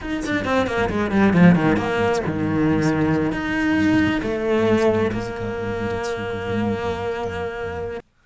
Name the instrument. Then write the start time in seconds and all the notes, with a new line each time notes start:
cello
0.01 D#4
0.25 D4
0.44 C4
0.66 A#3
0.89 G#3
1.11 G3
1.33 F3
1.55 D#3
1.77 A#3
2.26 D#3
3.32 D#4
4.22 A3
5.12 A#3